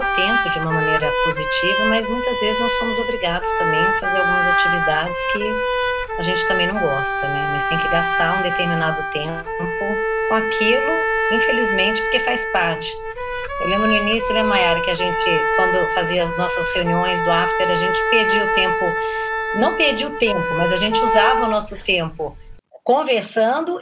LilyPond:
\new Staff \with { instrumentName = "oboe" } { \time 4/4 \tempo 4 = 89 g'4 a'8 b'8 c''4 b'4~ | b'4 a'4 g'4. c''8 | b'4 a'4 g'2~ | g'2 a'2~ |
a'2.~ a'8 b'8 | cis''4 b'4~ b'16 a'4.~ a'16 | b'4 a'2.~ | a'2 b'4 a'4 | }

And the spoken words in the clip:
o tempo de uma maneira positiva, mas muitas vezes nós somos obrigados também a fazer algumas atividades que a gente também não gosta, né? Mas tem que gastar um determinado tempo com aquilo, infelizmente, porque faz parte. Eu lembro no início, né, Mayara, que a gente, quando fazia as nossas reuniões do After, a gente perdia o tempo, não perdia o tempo, mas a gente usava o nosso tempo conversando